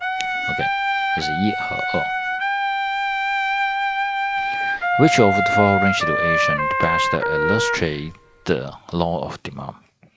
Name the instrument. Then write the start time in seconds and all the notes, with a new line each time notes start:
trumpet
0.00 F#5
0.60 G5
1.21 F#5
2.40 G5
4.80 F5
6.00 D5
6.58 C5
7.21 A#4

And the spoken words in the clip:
OK，就是一和二。Which of the following situations best illustrate the law of demand，